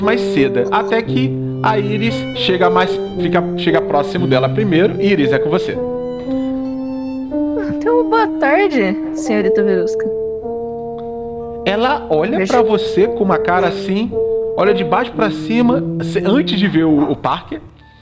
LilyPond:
\new Staff \with { instrumentName = "tuba" } { \time 4/4 \tempo 4 = 115 g2 c2 | c'8 b8 a8 g8 f4 g4 | c4 f8 g8 a4 b4 | c'2 d'4 dis'4~ |
dis'2 a2 | ais1 | a4 ais8 a8 g4 a4 | ais4 dis4 e4 f4 | }